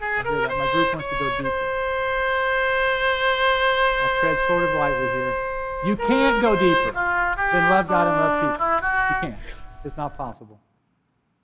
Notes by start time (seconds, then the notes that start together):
0.00 G#4
0.24 A#4
0.48 C5
0.98 C#5
1.43 C5
5.98 A#4
6.44 C5
6.94 F4
7.36 G4
7.87 D4
8.58 E4
8.81 F#4